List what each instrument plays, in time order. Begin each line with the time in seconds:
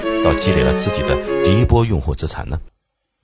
0.00 cello A3, viola E4, violin C#5
0.23 cello G#3
0.41 cello F#3, viola A4, violin D#5
0.83 cello G#3, viola G#4, violin C5
1.01 viola F#4
1.24 cello C#3, viola F4, violin G#4 C#5